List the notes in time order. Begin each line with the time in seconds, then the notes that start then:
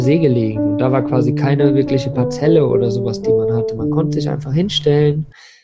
0.00 C#4
0.55 D4
1.08 D3
1.58 D4
1.86 C#4
2.15 B3
2.42 A3
2.69 G3
3.23 A3
3.78 D3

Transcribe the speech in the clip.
See gelegen und da war quasi keine wirkliche Parzelle oder sowas, die man hatte. Man konnte sich einfach hinstellen.